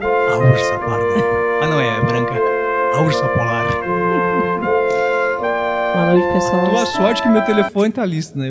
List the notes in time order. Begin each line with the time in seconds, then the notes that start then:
0.00 A3 F4 C5 F5
0.39 D#5
0.78 A#3 A#4 D5
2.33 A3 C5
3.09 A#3 D5
3.47 A#4
3.81 F3 A4 C5
4.61 A3 C5 F5
5.38 A#3 D5 G5
6.13 F4 C5 A5
6.93 C#4 E4 E5
7.34 G5